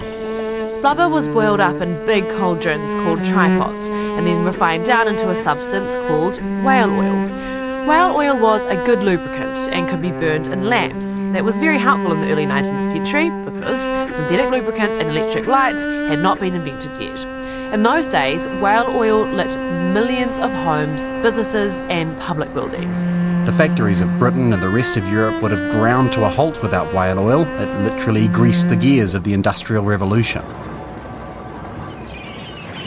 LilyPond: \new Staff \with { instrumentName = "cello" } { \time 4/4 \tempo 4 = 66 a4 d4 a4 gis8 fis8 | gis4 a4 b4 g4 | c'4 b4 c'4 c4 | g2. c'8 b8 |
a4 d'4 c'2~ | c'1~ | c'4 f2 f'8 e'8 | d'8 c'8 ais4 c'4 f4 | }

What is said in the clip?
Blubber was boiled up in big cauldrons called trypots and then refined down into a substance called whale oil. Whale oil was a good lubricant and could be burned in lamps. That was very helpful in the early 19th century because synthetic lubricants and electric lights had not been invented yet. In those days, whale oil lit millions of homes, businesses, and public buildings. The factories of Britain and the rest of Europe would have ground to a halt without whale oil. It literally greased the gears of the Industrial Revolution.